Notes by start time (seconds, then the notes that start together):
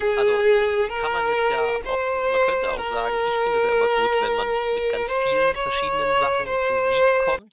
0.00 G#4
0.89 A#4
1.85 C5
2.77 A#4
5.08 C5
5.54 C#5
6.46 C5